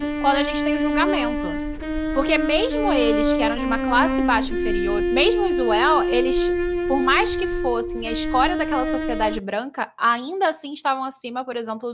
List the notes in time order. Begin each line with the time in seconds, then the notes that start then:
0.00 D4
1.81 D#4
2.70 D4
3.56 C4
4.50 F4
8.04 D#4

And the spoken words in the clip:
quando a gente tem o julgamento. Porque mesmo eles que eram de uma classe baixa inferior, mesmo os Well, eles por mais que fossem a escória daquela sociedade branca, ainda assim estavam acima, por exemplo,